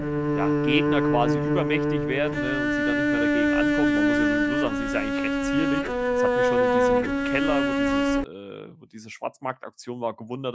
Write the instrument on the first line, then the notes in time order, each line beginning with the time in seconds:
cello
0.00 D3
2.33 D4
4.67 C#4
5.86 B3
7.05 C#4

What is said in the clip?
ja, Gegner quasi übermächtig werden ne, und sie dann nicht mehr dagegen ankommt. Man muss ja sowieso sagen, sie ist ja eigentlich recht zierlich. Es hat mich schon in diesem Keller, wo dieses, äh, wo diese Schwarzmarktaktion war, gewundert,